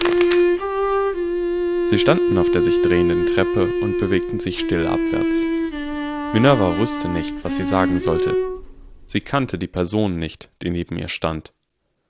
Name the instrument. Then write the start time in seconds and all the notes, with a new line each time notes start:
viola
0.00 F4
0.59 G4
1.14 F4
4.57 E4
5.71 D4
7.45 C#4
8.00 F#4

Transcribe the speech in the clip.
Sie standen auf der sich drehenden Treppe und bewegten sich still abwärts. Minerva wusste nicht, was sie sagen sollte. Sie kannte die Person nicht, die neben ihr stand.